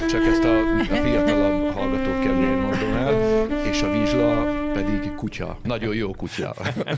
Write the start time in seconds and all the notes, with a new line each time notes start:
0.00 E4
0.88 D4
1.77 C4
3.06 A3
3.49 D4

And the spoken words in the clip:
csak ezt a, a fiatalabb hallgatók kedvéért mondom el, és a vizsla pedig kutya. Nagyon jó kutya.